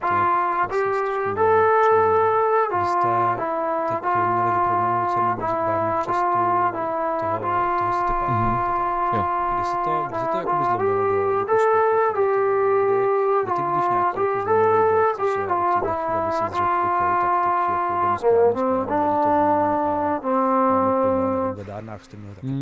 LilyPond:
\new Staff \with { instrumentName = "trombone" } { \time 4/4 \tempo 4 = 89 f'4 g'4 a'2 | f'4 e'4 f'2 | e'4 f'4 e'4 f'4~ | f'2. e'8 f'8 |
g'4 a'4 g'2 | f'4 g'8 a'4 g'8 f'8 e'8~ | e'8 f'2~ f'8 ais8 c'8 | d'2 c'2 | }